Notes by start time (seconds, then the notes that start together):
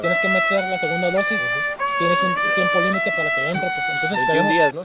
0.02 E5
0.57 F#5
1.17 D5
1.78 C#5
2.36 D5
2.93 E5
3.54 F#5
4.13 A5